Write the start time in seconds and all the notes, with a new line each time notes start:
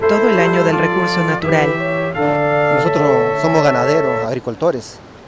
0.00 A3 E4 A4 C5
0.36 G3
0.70 F3 F4 D5
1.41 E3 G4 B4 E5
1.77 C#5
2.14 D3 A4 D5 F5
2.85 A3 C#5 E5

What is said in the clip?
todo el año del recurso natural. Nosotros somos ganaderos, agricultores.